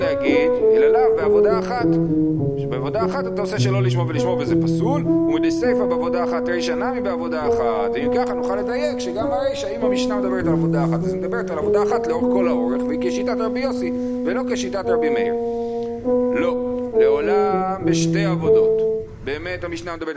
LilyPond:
\new Staff \with { instrumentName = "tuba" } { \time 4/4 \tempo 4 = 101 cis'8 b8 a4 gis8 fis8 e8 dis8 | cis4 fis4 b,4 b8 e8~ | e8 e'4 b2~ b8~ | b8 ais4 b2 cis'8~ |
cis'8 b4 e4 fis4 gis8 | ais8 b2.~ b8~ | b4 ais2 b4~ | b8 a8 gis8 fis8 e4 a4 | }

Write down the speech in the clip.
להגיד, אלא לאו בעבודה אחת. שבעבודה אחת אתה עושה שלא לשמו ולשמו וזה פסול, ומדסיפא בעבודה אחת רישא נמי בעבודה אחת, ואם ככה נוכל לדייק שגם הרישא, אם המשנה מדברת על עבודה אחת, אז היא מדברת על עבודה אחת לאורך כל האורך, והיא כשיטת רבי יוסי, ולא כשיטת רבי מאיר. לא, לעולם בשתי עבודות. באמת המשנה מדברת